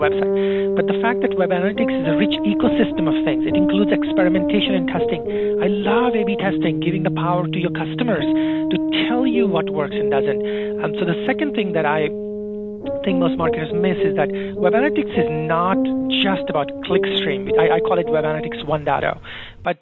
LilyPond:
\new Staff \with { instrumentName = "tuba" } { \time 4/4 \tempo 4 = 103 g2. c'8 d'8 | dis'8 d'8 dis'4 d'4 dis'8 d'8 | c'8 ais8 gis4 ais4 dis4~ | dis2 dis'2 |
g4 gis2.~ | gis2 cis'8 c'8 ais8 gis8 | g4 gis4 ais4 c'4 | cis'4 g4 a4 ais4 | }